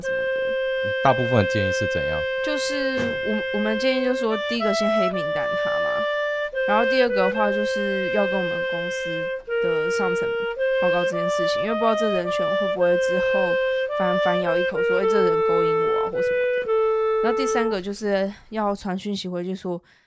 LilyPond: \new Staff \with { instrumentName = "clarinet" } { \time 4/4 \tempo 4 = 108 c''1~ | c''2.~ c''8. d''16~ | d''16 e''4 d''2~ d''8 c''16~ | c''8. b'8 c''2~ c''8.~ |
c''4 ais'2 c''4 | d''4 dis''4 d''4 c''4~ | c''4 d''4 c''8 ais'8 a'4~ | a'4 b'4 a'2 | }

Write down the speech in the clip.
什么的。大部分的建议是怎样？就是我我们建议就是说，第一个先黑名单他嘛，然后第二个的话就是要跟我们公司的上层报告这件事情，因为不知道这人选会不会之后反反咬一口说，哎、欸，这人勾引我啊，或什么的。然后第三个就是要传讯息回去说，